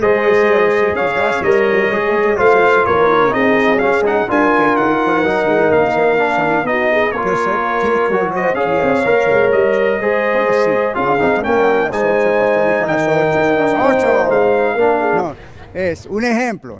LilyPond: <<
  \new Staff \with { instrumentName = "trumpet" } { \time 4/4 \tempo 4 = 126 dis''2 f''4 dis''4~ | dis''4 f''4 cis''4 dis''4 | f''8 fis''8 gis''4 fis''2 | f''2 dis''4 cis''4~ |
cis''4. dis''8 f''2 | dis''2. f''4 | g''4 gis''2 g''4~ | g''2 f''2 | }
  \new Staff \with { instrumentName = "horn" } { \time 4/4 c''2 cis''2~ | cis''4 c''4 ais'4 gis'4~ | gis'4 ais'2.~ | ais'2 fis'8 gis'8 ais'4~ |
ais'4. c''8 cis''2~ | cis''4 c''2 gis'4 | ais'4 c''2 ais'4~ | ais'4 c''2 ais'8 gis'8 | }
  \new Staff \with { instrumentName = "trombone" } { \time 4/4 gis'2. ais'4 | gis'4 f'2 dis'4 | cis'8 dis'8 f'2 dis'4~ | dis'4 d'4 dis'4 f'4~ |
f'4 fis'4 gis'4 ais'4~ | ais'4 gis'2 f'8 dis'8 | cis'4 dis'2.~ | dis'2. d'4 | }
  \new Staff \with { instrumentName = "tuba" } { \time 4/4 gis2 cis'4 g4 | gis4 a4 ais4 c'4 | cis'4 d'4 dis'4 fis8 gis8 | ais2 b4 ais4~ |
ais4 fis4 cis'8 c'8 ais8 gis8 | g4 gis2 cis'8 c'8 | ais4 gis2 dis4 | dis'8 d'8 c'8 ais8 gis4 ais4 | }
>>